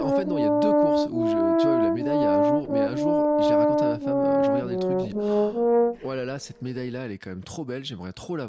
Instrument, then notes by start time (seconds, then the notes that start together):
horn
0.00 C#4
0.24 D4
1.10 E4
1.98 D4
2.67 C#4
2.90 D4
3.99 C#4
4.62 F#3
5.12 G#3
5.52 A#3